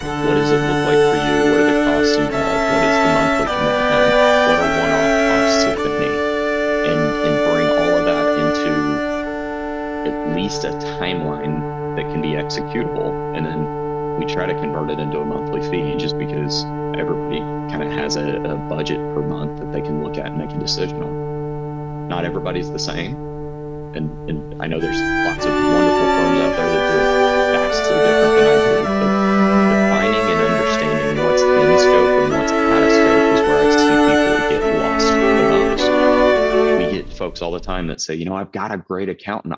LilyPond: <<
  \new Staff \with { instrumentName = "violin" } { \time 4/4 \tempo 4 = 52 fis''2 a''4 g''4~ | g''4 fis''2.~ | fis''1~ | fis''1~ |
fis''1~ | fis''4. g''8 a''4 g''4 | fis''4 e''2 d''4 | e''4 fis''4 e''4 d''4 | }
  \new Staff \with { instrumentName = "violin" } { \time 4/4 a'2 e''4 d''4 | e''4 d''2. | a'1~ | a'1~ |
a'1~ | a'2 d''2~ | d''2 cis''4 b'4 | a'2~ a'8 g'8 fis'4 | }
  \new Staff \with { instrumentName = "viola" } { \time 4/4 a'2. b'4 | a'1 | d'1~ | d'1~ |
d'1~ | d'4. e'8 fis'4 g'4 | a'4 b'4 a'4 fis'4 | e'4 d'4 cis'4 d'8 fis'8 | }
  \new Staff \with { instrumentName = "cello" } { \time 4/4 d4 d'4 cis'4 b4 | cis'4 d'2.~ | d'4 d2.~ | d1~ |
d1~ | d2 d'8 cis'8 b4 | a4 g4 a4 b4 | cis'4 d'4 a4 b8 a8 | }
>>